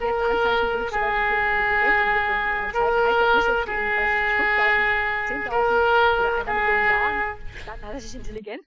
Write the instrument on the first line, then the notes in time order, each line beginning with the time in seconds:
oboe
0.00 A#4
0.91 G#4
2.74 A#4
3.66 G#4
5.51 A#4
6.46 G#4